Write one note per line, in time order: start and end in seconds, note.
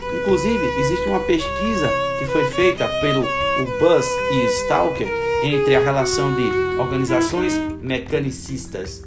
0.00 1.37 B4
1.38 2.27 C#5
2.27 2.50 B4
2.52 2.75 C#5
2.77 3.22 D#5
3.22 3.64 C#5
3.64 5.02 B4
5.03 5.49 A#4
5.49 5.95 G#4
5.99 7.08 F#4
7.08 7.31 E4
7.34 7.80 D#4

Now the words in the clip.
Inclusive, existe uma pesquisa que foi feita pelo o Buzz e Stalker entre a relação de organizações mecanicistas